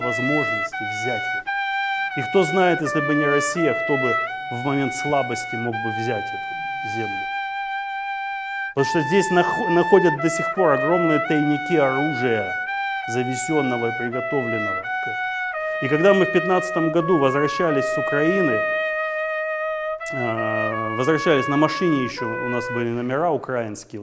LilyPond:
\new Staff \with { instrumentName = "trumpet" } { \time 4/4 \tempo 4 = 84 e''4 fis''4 g''4 fis''4 | d''4 e''4 fis''2 | g''1~ | g''16 a''2 e''8 dis''8 e''8 fis''16~ |
fis''4.~ fis''16 g''8 fis''4. e''16~ | e''8. fis''4 dis''2 cis''16~ | cis''8. dis''2.~ dis''16 | e''8 dis''8 cis''2 b'4 | }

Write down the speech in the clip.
возможности взять его. И кто знает, если бы не Россия, кто бы в момент слабости мог бы взять эту землю. Потому что здесь находят до сих пор огромные тайники оружия, завезенного и приготовленного. И когда мы в 2015 году возвращались с Украины, возвращались на машине еще, у нас были номера украинские,